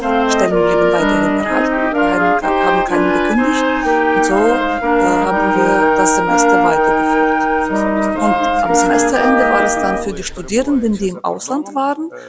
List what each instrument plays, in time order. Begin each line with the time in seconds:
0.00 bassoon A3, clarinet C4, oboe C5, flute F5
0.27 flute D#5
0.49 bassoon A#3, clarinet F4, oboe A#4, flute D5
0.96 bassoon G3, clarinet D4, flute D#5
1.44 bassoon C4, clarinet D#4, oboe G#4
1.70 oboe G4
1.91 bassoon D4, oboe F4, clarinet A#4, flute F5
2.16 clarinet G#4
2.41 bassoon D#4, clarinet G4, oboe C5, flute G5
2.86 bassoon D4, clarinet F4, oboe B4, flute G#5
3.34 bassoon C4, clarinet D#4, oboe C5
3.83 bassoon A#3, oboe G4, flute G5
4.30 bassoon G#3, oboe C5, flute F5
4.81 bassoon A#3, clarinet D4, oboe A#4
5.04 bassoon G#3
5.27 bassoon G3, clarinet D#4, flute G5
5.53 bassoon F3
5.78 bassoon D#3
6.25 bassoon A#3, clarinet D4, flute F5
6.71 bassoon D#3, clarinet D#4, flute G5
7.69 bassoon G3, flute D#5
8.14 bassoon G#3, oboe C5, flute F5
8.64 bassoon A#3, clarinet D4, oboe A#4
8.89 oboe G#4
9.12 bassoon D#3, clarinet A#3, oboe G4, flute D#5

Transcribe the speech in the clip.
Stellen blieben weiterhin erhalten. Wir haben keinen gekündigt. Und so äh, haben wir das Semester weitergeführt. Und am Semesterende war es dann für die Studierenden, die im Ausland waren,